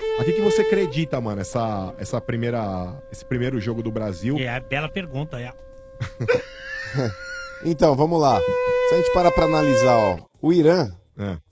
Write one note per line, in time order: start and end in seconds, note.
0.00 0.90 A4
0.90 8.29 C5
8.29 9.21 B4
9.21 10.13 C5